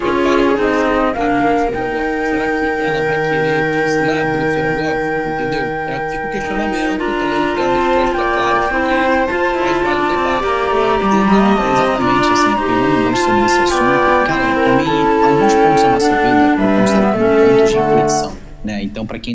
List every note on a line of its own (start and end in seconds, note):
0.00 0.57 C#4
0.00 0.55 F4
0.00 1.13 G#4
0.00 0.57 C#5
0.55 1.14 C4
0.55 1.12 D#4
0.61 1.13 D#5
1.13 1.73 A#3
1.13 1.69 D4
1.13 7.55 A#4
1.13 1.70 F5
1.69 6.97 D#4
1.69 2.87 D#4
1.69 6.99 G5
2.87 6.44 D#3
6.44 6.99 D#4
6.97 7.57 D4
6.97 8.68 F4
6.97 7.56 A#5
7.55 8.14 C4
7.55 8.12 C5
7.55 8.12 A5
8.12 8.70 A#3
8.12 8.70 D5
8.12 9.26 G5
8.70 9.27 C4
8.70 9.28 E4
8.70 9.85 C5
9.26 10.40 F4
9.26 9.54 F4
9.26 10.40 A5
9.54 9.83 E4
9.85 10.13 D4
9.85 11.28 D5
10.14 10.43 C4
10.40 10.70 A#3
10.40 11.97 G4
10.40 11.56 A#5
10.70 10.99 A3
11.02 11.57 G3
11.29 12.00 D#5
11.56 12.00 C4
11.56 11.85 A5
11.86 13.12 A#5
11.97 12.57 D4
11.97 12.54 F4
11.97 12.55 D5
12.55 13.13 D#4
12.55 13.13 G4
12.55 13.70 C5
13.12 14.26 F4
13.12 13.70 F4
13.12 13.69 A5
13.69 14.28 B3
13.69 14.27 D5
13.69 14.83 G5
14.26 14.86 C4
14.26 15.98 E4
14.26 14.55 C5
14.55 14.83 A#4
14.85 16.01 C#4
14.85 16.57 A4
14.85 15.40 A5
15.40 15.98 G5
15.99 16.85 D4
15.99 16.57 D4
15.99 16.56 F#5
16.57 17.13 G3
16.57 17.14 B4
16.57 17.72 E5
16.86 17.00 C#4
17.00 17.15 B3
17.13 17.70 A3
17.13 17.71 C#4
17.13 18.28 A4
17.70 18.27 D3
17.70 18.28 A3
17.70 18.30 F#5